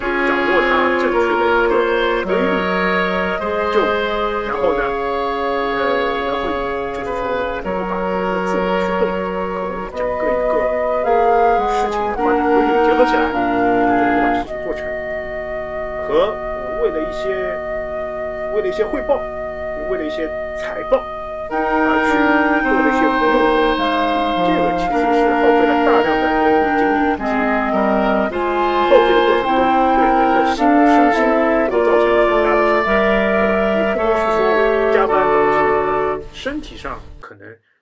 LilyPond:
<<
  \new Staff \with { instrumentName = "flute" } { \time 4/4 \tempo 4 = 53 cis''2 dis''2 | f''2~ f''8. cis''4~ cis''16~ | cis''8. dis''4 f''8 fis''16 gis''16 fis''4 f''16~ | f''8. dis''2.~ dis''16~ |
dis''2. g''4~ | g''4 f''2 g''4 | dis''4 gis''4 g''4 f''8 e''8 | d''4 e''2 d''4 | }
  \new Staff \with { instrumentName = "oboe" } { \time 4/4 gis'4 ais'8 c''8 cis''4 c''4 | cis''2~ cis''16 b'8 ais'4~ ais'16~ | ais'8. b'2 ais'4~ ais'16~ | ais'16 gis'8 fis'2.~ fis'16~ |
fis'2. ais'4 | c''2 ais'2 | gis'8 ais'8 c''4. ais'8 a'4 | d''2 cis''4 a'4 | }
  \new Staff \with { instrumentName = "clarinet" } { \time 4/4 f'2 ais'4 gis'4~ | gis'2~ gis'8. fis'4~ fis'16~ | fis'4.~ fis'16 gis'4 d'8 dis'8 d'16~ | d'8. ais2.~ ais16~ |
ais2. dis'4~ | dis'2 d'4 dis'8 d'8 | c'4 f'4 e'4 d'8 e'8 | f'4 ais'4 a'8 g'8 fis'4 | }
  \new Staff \with { instrumentName = "bassoon" } { \time 4/4 cis'8 c'8 ais4 fis4 gis4 | cis2~ cis8. fis4~ fis16~ | fis8. b4 ais8 gis8 ais4 ais,16~ | ais,8. dis2.~ dis16~ |
dis2. dis'8 d'8 | c'8 ais8 gis8 f8 ais4 dis4 | gis8 g8 gis8 ais8 c'4 d'8 c'8 | ais8 a8 g4 a4 d4 | }
>>